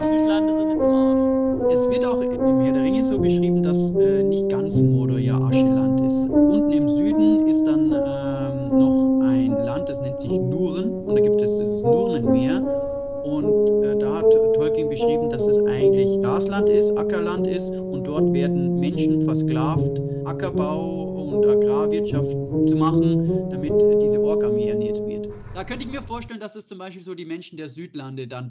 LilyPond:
\new Staff \with { instrumentName = "tuba" } { \time 4/4 \tempo 4 = 76 dis'4 c'4 b4 c'4 | f4 g4 c4 c'4 | d'4 dis'4 cis'4 c'4 | cis'4 fis4 gis4 ais8 c'8 |
cis'4 gis4 a4 ais8 gis8 | g4 gis4 fis4 f4 | dis4 cis4 fis4 gis4 | cis8 dis8 e8 fis8 gis2 | }